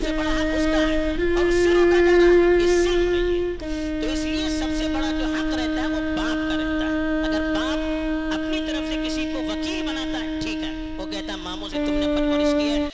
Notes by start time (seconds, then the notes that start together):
0.02 D#4
1.17 F4
3.60 D#4
11.73 D4